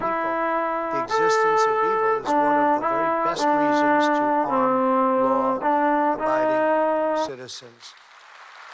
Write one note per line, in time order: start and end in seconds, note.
0.00 1.09 E4
1.09 2.21 A4
2.26 2.81 D4
2.81 3.37 E4
3.37 4.48 D4
4.48 5.60 C4
5.62 6.18 D4
6.19 7.29 D#4